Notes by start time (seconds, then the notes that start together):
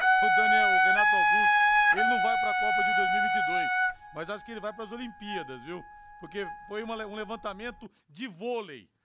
0.00 F#5
0.96 G#5
1.96 F#5
3.93 G#5